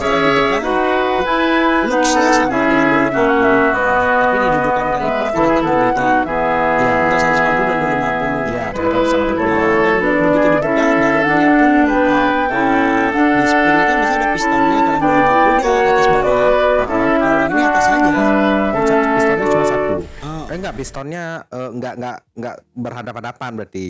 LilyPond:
<<
  \new Staff \with { instrumentName = "flute" } { \time 4/4 \tempo 4 = 96 e''4 fis''4 gis''4 fis''4 | e''4~ e''16 fis''16 e''8 dis''2 | e''4 fis''4 e''2~ | e''2 b'4 cis''4 |
d''4 e''4 fis''4 g''4~ | g''4 fis''4. g''8 a''4 | g''4 fis''4 d''4 e''4 | fis''4 e''2 d''4 | }
  \new Staff \with { instrumentName = "oboe" } { \time 4/4 cis''4 b'2~ b'8 a'8 | gis'4 fis'2. | b'8 a'16 gis'16 a'8 fis'8 gis'2~ | gis'2 b'4 a'4~ |
a'8 gis'8 a'2 b'4 | a'1 | d''4 cis''4 b'4 a'8 g'8 | fis'4 b'4 a'2 | }
  \new Staff \with { instrumentName = "clarinet" } { \time 4/4 gis'4 fis'4 e'4 dis'4 | e'4 cis'4 b2~ | b8 e'4 dis'8 b2~ | b2 e'2 |
d'4 e'4 d'2 | e'4 d'2 e'4 | d'8 e'8 fis'2 e'4 | d'2 cis'4 fis'4 | }
  \new Staff \with { instrumentName = "bassoon" } { \time 4/4 cis'4 dis'4 e'4 b4 | cis'4 ais4 b2 | gis8 e8 b8 b,8 e2~ | e2 gis4 a4 |
b4 cis'4 d'4 b4 | cis'4 d'2 cis'4 | b4 ais4 b4 cis'4 | d'4 g4 a4 d4 | }
>>